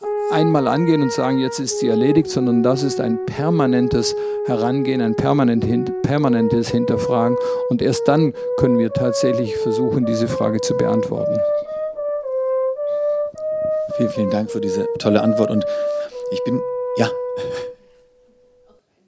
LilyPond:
\new Staff \with { instrumentName = "horn" } { \time 4/4 \tempo 4 = 108 gis'4 ais'2 gis'4 | fis'2 gis'2~ | gis'2 fis'4 ais'4 | b'2 ais'4 b'4 |
cis''4 a'4 d''8 c''8 b'4 | d''4 dis''8 d''8 c''4 d''4 | dis''4 d''8 c''8 ais'4 dis''4 | d''4 b'2. | }